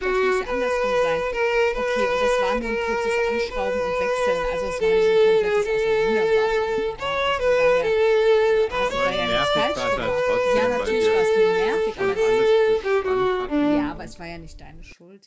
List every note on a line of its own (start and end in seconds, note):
0.01 0.44 F#4
0.45 1.32 B4
1.32 1.73 A#4
1.73 2.60 B4
2.61 3.48 A#4
3.50 4.79 B4
4.79 5.44 A4
5.44 5.65 G#4
5.65 6.95 A4
6.99 7.39 C#5
7.39 7.82 B4
7.82 8.69 A4
8.70 8.90 B4
8.90 9.11 C#5
9.11 9.76 D5
9.77 9.99 C#5
10.01 10.85 B4
10.85 11.93 A4
11.98 12.15 G4
12.15 12.80 A4
12.83 13.04 G4
13.04 13.48 F#4
13.48 13.92 D4